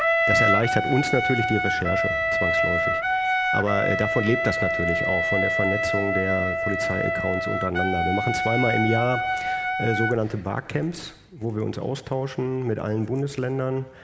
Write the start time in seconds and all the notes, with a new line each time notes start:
0.00 E5
0.62 F#5
1.84 E5
3.01 F#5
3.66 E5
7.74 F#5